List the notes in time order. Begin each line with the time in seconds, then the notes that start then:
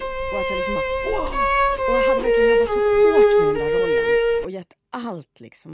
0.00 C5
1.32 C#5
1.77 C5
2.23 A#4
2.66 G#4
3.55 A#4